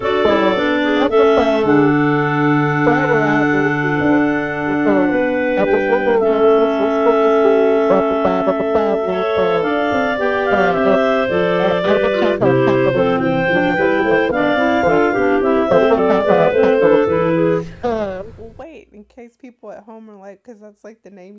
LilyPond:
<<
  \new Staff \with { instrumentName = "clarinet" } { \time 4/4 \tempo 4 = 109 d''2 e''4 fis''4~ | fis''1~ | fis''2~ fis''16 g''4 e''8.~ | e''1~ |
e''4. f''4 g''8 f''8 e''8~ | e''8 d''2 c''4. | g''2 f''2 | e''4 d''4 c''4 b'4 | }
  \new Staff \with { instrumentName = "clarinet" } { \time 4/4 a'4. gis'8 a'2~ | a'1~ | a'4~ a'16 b'2 a'8.~ | a'1~ |
a'8 cis''4 d''2 c''8~ | c''4. b'4 g'4 a'8 | c''4 b'8 c''8 d''4 a'8 g'8~ | g'8 c''8 a'8 b'4 a'4 gis'8 | }
  \new Staff \with { instrumentName = "clarinet" } { \time 4/4 fis'8 e'8 d'4 cis'4 d'4~ | d'1~ | d'2.~ d'16 cis'8.~ | cis'1~ |
cis'8 a'2 g'4.~ | g'8 a'4 g'8 f'8 e'4 c'8~ | c'8 d'8 e'4 d'8 e'8 f'8 d'8 | e'8 c'4 b8 c'8 d'8 e'4 | }
  \new Staff \with { instrumentName = "tuba" } { \time 4/4 d'8 cis'8 b4 a4 d4~ | d2.~ d16 d'8.~ | d'4~ d'16 b4 g4 a8.~ | a1~ |
a4. d'8 c'8 b4 c'8~ | c'8 f4 g4 c4 f8 | e8 f8 g8 a8 b8 c'8 d'8 b8 | c'8 a8 fis8 gis8 a4 e4 | }
>>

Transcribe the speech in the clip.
the episode started out really weird because I just knew we were going to see some spooky spoos up inside of the closet um, uh, of. Uh, I'm gonna call her Apocalypse Eve I'm not gonna keep up with names throughout this season. So we're gonna call her Apocalypse Eve. Um, Well, wait, in case people at home are like, because that's like the name